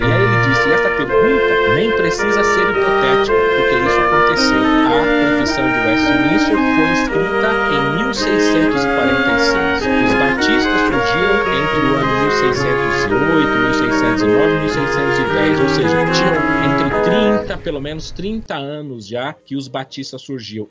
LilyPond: <<
  \new Staff \with { instrumentName = "oboe" } { \time 4/4 \tempo 4 = 110 d''2 c''2 | d''4 dis''4 c''4 d''4 | dis''4 f''4 g''2 | gis''4 dis''2 c''4 |
f''4. fis''8 gis''4 fis''4 | f''4 dis''2 cis''4 | dis''4. cis''8 c''4 ais'4~ | ais'4 gis'2. | }
  \new Staff \with { instrumentName = "trumpet" } { \time 4/4 ais'2 c''2 | ais'2 c''4. ais'8~ | ais'8 a'8 ais'2. | c''4 ais'2 gis'4~ |
gis'4 ais'4 gis'4 ais'8 c''8 | cis''2 c''4 gis'4 | ais'2 gis'2 | g'4 gis'8 fis'8 e'4 dis'4 | }
  \new Staff \with { instrumentName = "cello" } { \time 4/4 f'1~ | f'4 g'4 f'2 | dis'4 d'4 dis'2~ | dis'4 ais2 dis'4 |
cis'2 dis'8 f'8 fis'8 gis'8 | ais'2 gis'8 fis'8 f'4 | dis'2. f'4 | dis'8 cis'8 b8 c'8 cis'4 b4 | }
  \new Staff \with { instrumentName = "tuba" } { \time 4/4 ais,4 ais4 a2 | gis4 g4 a4 ais4 | c'4 ais4 dis'4 d'4 | c'4 g2 gis4 |
cis'8 c'8 ais4 c'4 dis'4 | ais8 gis8 fis8 dis8 gis4 cis4 | g2 gis4 cis4 | dis4 e4 dis8 cis8 gis4 | }
>>